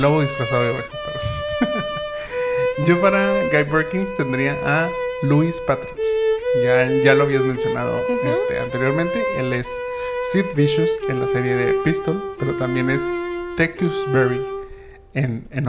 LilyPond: \new Staff \with { instrumentName = "violin" } { \time 4/4 \tempo 4 = 131 cis''2 d''2~ | d''4 b'4 c''2 | b'1~ | b'4 a'4 b'4 a'4 |
g'8 a'8 b'2 c''4~ | c''4 b'2 a'4 | g'2. f'4~ | f'2 g'2 | }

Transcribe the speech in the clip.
lobo disfrazado de oveja, perdón. Yo para Guy Perkins tendría a Louis Patrick. Ya, ya lo habías mencionado este, anteriormente. Él es Sid Vicious en la serie de Pistol, pero también es Tecusbury en, en